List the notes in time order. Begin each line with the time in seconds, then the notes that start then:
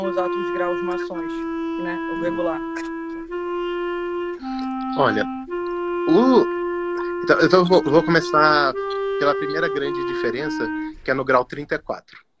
0.00 F4
1.10 E4
3.28 F4
4.39 C4
5.47 F4
7.64 D#4
8.16 F4
8.72 G4
9.81 F4
10.35 D#4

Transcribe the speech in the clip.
aos altos graus maçons, né? O regular. Olha, o... então, então eu vou, começar pela primeira grande diferença, que é no grau 34.